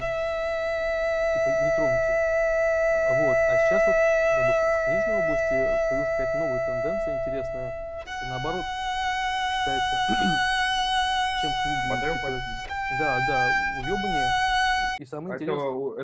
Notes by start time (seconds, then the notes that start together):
0.00 E5
8.06 F#5
12.68 G5
13.83 F#5